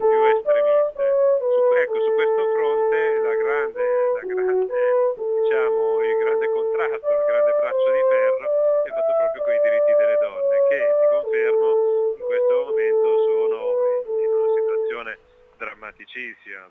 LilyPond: \new Staff \with { instrumentName = "horn" } { \time 4/4 \tempo 4 = 128 a'4 d''4 cis''4 b'4 | a'1 | b'4 fis'4 b'4 a'4~ | a'2. d''4~ |
d''8 c''4. d''4 e''4 | d''2 cis''4 d''4 | a'2 b'4 a'4~ | a'4 b'4 a'2 | }